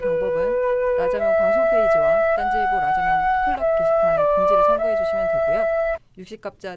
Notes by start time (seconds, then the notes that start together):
0.00 B4
1.18 E5
2.37 F#5
3.59 E5
4.17 D5
4.78 E5